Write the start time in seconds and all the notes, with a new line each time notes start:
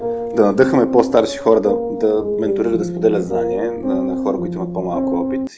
0.00 A#3
0.57 C4
1.10 C#4
1.64 A#3
2.19 G#3
2.44 G3
2.72 F3
3.30 A#3
3.82 C4
4.37 F3
4.93 C4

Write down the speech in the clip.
да надъхаме по-старши хора да, да менторират, да споделят знание на, на хора, които имат по-малко опит.